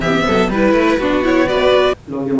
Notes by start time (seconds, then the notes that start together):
0.00 E3 B3 G4 E5
0.26 F#3 A4
0.49 G3 E4 B4
0.72 A3
0.98 B3 D4 F#4
1.22 E4 C#5
1.47 F#4 B4 D5